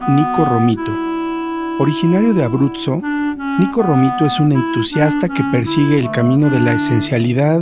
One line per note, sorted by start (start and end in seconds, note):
0.00 0.74 B3
0.74 2.99 E4
2.99 3.36 D4
3.36 3.73 C#4
3.75 4.50 B3
4.51 4.88 E4
4.88 5.25 D4
5.25 5.62 C#4
5.62 6.00 E4
6.00 6.38 A3
6.40 7.09 D4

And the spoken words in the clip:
Nico Romito. Originario de Abruzzo, Nico Romito es un entusiasta que persigue el camino de la esencialidad,